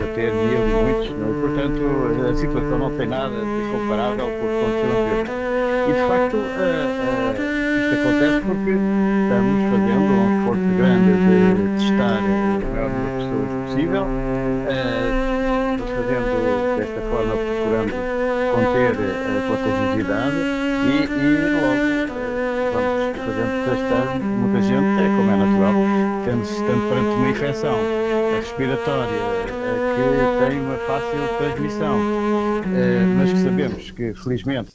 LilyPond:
\new Staff \with { instrumentName = "cello" } { \time 4/4 \tempo 4 = 57 a4 d2 gis4 | a4 b4 c'4 d'4 | g2 fis4 g4 | c2 c'4 b4 |
a4 b4 c'4 cis'4 | d'4 b4 c'4 g4~ | g4 gis4 a4 ais4 | b4 ais4 gis4 fis4 | }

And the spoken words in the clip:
a ter mil e muitos? É? e portanto a situação não tem nada de comparável com o que aconteceu anteriormente. E de facto, uh, uh, isto acontece porque estamos fazendo um esforço grande de testar o maior número de pessoas possível, uh, fazendo desta forma, procurando conter a contagiosidade e, e logo vamos fazendo, testando. Muita gente, é como é natural, tendo, estando perante uma infecção respiratória que tem uma fácil transmissão eh, mas que sabemos que felizmente